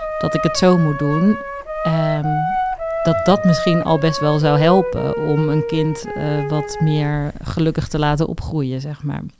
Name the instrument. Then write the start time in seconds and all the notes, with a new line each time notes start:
flute
0.00 D#5
0.54 C#5
1.65 D#5
1.91 E5
2.21 F#5
2.78 E5
3.30 D#5
3.85 C#5
4.40 B4
4.95 A#4
6.03 G#4